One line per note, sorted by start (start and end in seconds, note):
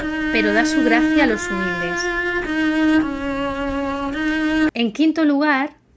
0.00 1.29 D#4
1.29 2.43 F4
2.45 3.01 D#4
3.01 4.13 C#4
4.13 4.69 D#4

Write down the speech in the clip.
pero da su gracia a los humildes. En quinto lugar,